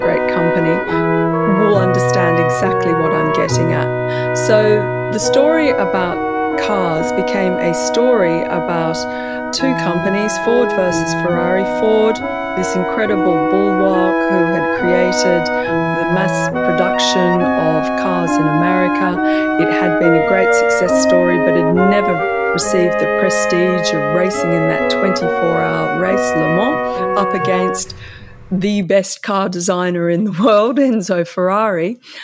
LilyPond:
<<
  \new Staff \with { instrumentName = "trumpet" } { \time 4/4 \tempo 4 = 69 b'4. cis''8 dis''4 cis''4 | b'2 fis''2~ | fis''2. gis''4~ | gis''4 fis''2. |
gis''4 fis''4 gis''4 fis''8 ais''8 | gis''2 fis''4 f''4 | dis''4 f''4 dis''2 | e''4 fis''4 dis''4 cis''4 | }
  \new Staff \with { instrumentName = "horn" } { \time 4/4 fis'4 gis'8 ais'8 b'4 ais'4 | fis'2 b'4 ais'4 | b'1~ | b'2~ b'8 ais'8 b'4~ |
b'2~ b'8 cis''8 dis''4~ | dis''4 f''4 dis''4. d''8 | dis''8 gis'4 ais'8 c''2 | cis''2 b'4. ais'8 | }
  \new Staff \with { instrumentName = "trombone" } { \time 4/4 dis'4 e'4 fis'4. e'8 | dis'2~ dis'8 e'8 fis'8 e'8 | dis'2. e'4~ | e'4 dis'4 e'4 fis'4 |
e'4 dis'4 e'4 fis'4~ | fis'4 f'4 fis'8 gis'8 ais'4 | dis'4 f'8 g'8 gis'2~ | gis'4 fis'2. | }
  \new Staff \with { instrumentName = "tuba" } { \time 4/4 b4 e4 b,4 fis4 | b,2 b8 cis'8 dis'8 cis'8 | b2. e8 fis8 | gis8 e8 b4 cis'4 dis'4 |
e'4 b4 e4 b4 | c'4 d'4 dis'4 e'16 ais8. | c'4 cis'4 gis2 | cis'8 b8 ais4 b4 fis4 | }
>>